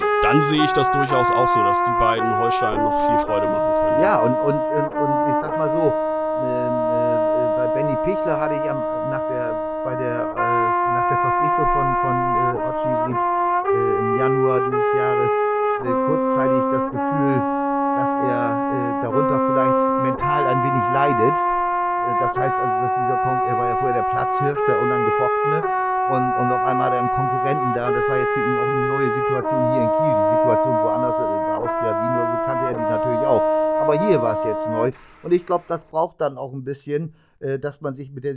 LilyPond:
\new Staff \with { instrumentName = "trombone" } { \time 4/4 \tempo 4 = 55 gis'8 fis'8 f'4 fis'8 d'8 dis'4~ | dis'8 d'8 dis'2.~ | dis'4. f'2 dis'8 | f'8 g'4 gis'4 c'4 cis'8~ |
cis'4. c'4 f'4.~ | f'8 fis'2 gis'4 fis'8~ | fis'4. gis'4. dis'4~ | dis'4 e'4 dis'2 | }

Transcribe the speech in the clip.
dann sehe ich das durchaus auch so, dass die beiden Holstein noch viel Freude machen können. Ja, und, und, und, und ich sag mal so, ähm, äh, bei Benny Pichler hatte ich am, nach der bei der äh, nach der Verpflichtung von von äh, Otschivrit äh, im Januar dieses Jahres äh, kurzzeitig das Gefühl, dass er äh, darunter vielleicht mental ein wenig leidet. Äh, das heißt also, dass dieser Kon er war ja vorher der Platzhirsch, der unangefochtene. Und, und auf einmal hat er einen Konkurrenten da. Das war jetzt für ihn auch eine neue Situation hier in Kiel. Die Situation woanders, äh, bei Austria Wien oder so, kannte er die natürlich auch. Aber hier war es jetzt neu. Und ich glaube, das braucht dann auch ein bisschen, äh, dass man sich mit der